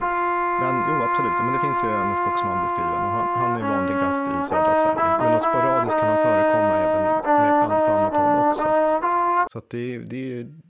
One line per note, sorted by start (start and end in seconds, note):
0.00 3.60 F4
3.60 4.51 C#4
4.52 4.96 D#4
4.96 5.19 E4
5.19 5.42 D#4
5.42 5.87 E4
5.88 7.23 D#4
7.24 7.68 D4
7.68 8.11 D#4
8.11 8.57 D4
8.58 9.02 D#4
9.02 9.47 F4